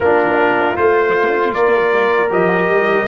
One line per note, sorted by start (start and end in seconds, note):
0.00 0.76 A#3
0.00 0.75 D4
0.00 1.54 F4
0.00 0.76 A#4
0.75 1.54 A3
0.75 2.29 F4
0.75 1.53 C5
1.53 2.30 A#3
1.53 3.07 A#4
1.53 2.30 D5
2.29 2.68 F3
2.29 3.06 G4
2.29 3.07 D#5
2.68 3.07 G3